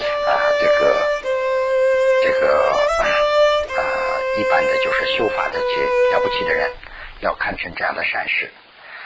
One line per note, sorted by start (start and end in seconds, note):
0.00 1.22 D5
1.23 2.72 C5
2.72 2.87 D5
2.87 3.03 E5
3.03 3.64 D5
3.68 5.52 C5
5.52 6.75 B4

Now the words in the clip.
啊这个这个啊一般的就是修法的这了不起的人，要看成这样的善事。